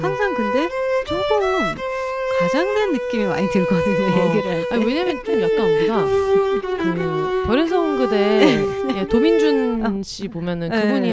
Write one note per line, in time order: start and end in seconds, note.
0.00 0.70 B4
0.70 1.05 C5
1.06 1.40 D5
1.40 1.75 E5
1.76 2.79 C5
2.79 5.23 B4
5.25 5.93 A4
5.93 6.62 G4
6.62 6.78 F#4
6.78 6.95 E4
6.96 7.66 F#4
7.68 9.07 G4
9.07 9.77 A4